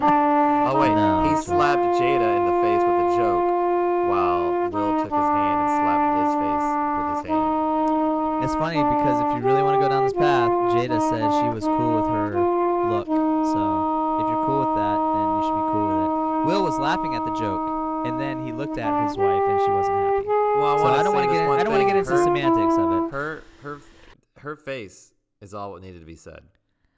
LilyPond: \new Staff \with { instrumentName = "saxophone" } { \time 4/4 \tempo 4 = 83 d'4 dis'4 f'2~ | f'2~ f'8 dis'8 d'4~ | d'2 dis'2 | d'4 g'4 f'4 dis'8 d'8 |
dis'4 f'4 dis'2~ | dis'1~ | dis'2 d'8 g'4. | gis'2 g'8 f'8 e'4 | }